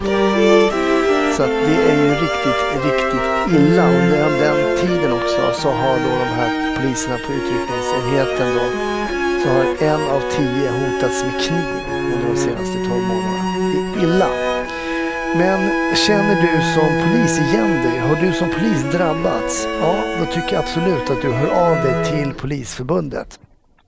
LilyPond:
<<
  \new Staff \with { instrumentName = "violin" } { \time 4/4 \tempo 4 = 86 d''4 e''4 f''2 | e''4 f''2 d''4 | g''2 ais''2 | gis''2 ais''8 gis''4.~ |
gis''2 ais''2 | fis''8 gis''2.~ gis''8~ | gis''1 | fis''2~ fis''8 e''4. | }
  \new Staff \with { instrumentName = "violin" } { \time 4/4 ais'8 a'8 g'4 a'4 d''4 | c''8 ais'8 a'4 c''4 ais'4~ | ais'2. dis''4~ | dis''4 cis''2.~ |
cis''1 | dis''4 b'2.~ | b'2. cis''4~ | cis''4 b'2. | }
  \new Staff \with { instrumentName = "viola" } { \time 4/4 g'8 f'8 e'8 d'8 c'4 g'4~ | g'4 f'2. | dis'2~ dis'8 f'8 fis'4~ | fis'4 f'4 fis'2~ |
fis'4 f'4 fis'2~ | fis'4 e'2.~ | e'1~ | e'2 dis'4 gis'4 | }
  \new Staff \with { instrumentName = "cello" } { \time 4/4 g4 c'8 ais8 a4 ais4 | c'4 f4 a4 ais4 | dis4 dis'4. cis'8 b8 ais8 | b8 gis8 cis'8 b8 ais8 b8 cis'4~ |
cis'4 cis4 fis2 | b4 e'2 e4~ | e4 e'4. dis'8 cis'8 b8 | a4 b2 e4 | }
>>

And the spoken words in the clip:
Då. Så att det är ju riktigt, riktigt illa. Under den, den tiden också så har då de här poliserna på utryckningsenheten då så har en av tio hotats med kniv under de senaste 12 månaderna. Det är illa. Men känner du som polis igen dig? Har du som polis drabbats? Ja, då tycker jag absolut att du hör av dig till Polisförbundet.